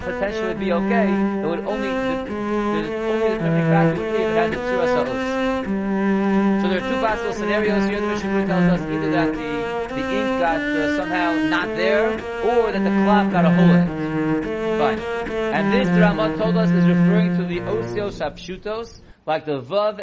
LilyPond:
\new Staff \with { instrumentName = "cello" } { \time 4/4 \tempo 4 = 106 b8 a8 g2 c'4 | gis4 a4 e4 a4 | b4 c'4 g2 | c'8 ais8 gis8 g8 gis8 g8 f8 dis8~ |
dis8 ais4 c'4 d'4 dis'8~ | dis'8 a4 ais4 g4 f8~ | f8 dis4 a4 ais8 a8 g8 | f8 dis8 f2 ais,4 | }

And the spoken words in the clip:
potentially be okay. It would only, the, the only determining factor would be if it has a tzura sa'os. So there are two possible scenarios here. The Mishabur tells us either that the, the ink got uh, somehow not there, or that the cloth got a hole in it. Fine. And this, the Ramah told us, is referring to the osios hapshutos, like the Vav